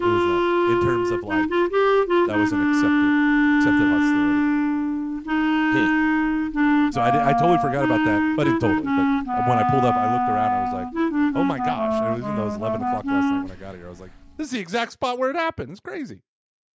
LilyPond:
\new Staff \with { instrumentName = "clarinet" } { \time 4/4 \tempo 4 = 143 f'2. dis'8 f'8 | g'4 f'8 dis'8 d'2~ | d'1~ | d'8 dis'2. d'8~ |
d'8 ais2 dis'4. | e'8 dis'8 cis'4 b2~ | b2 e'8 d'8 cis'8 b8 | a4 gis4 a8 b8 cis'4 | }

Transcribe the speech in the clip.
It was nuts in terms of like that was an accepted accepted hostility. Hmm. So I, I totally forgot about that. I didn't totally, but when I pulled up, I looked around. I was like, "Oh my gosh!" And it was even though it was eleven o'clock last night when I got here. I was like, "This is the exact spot where it happened." It's crazy.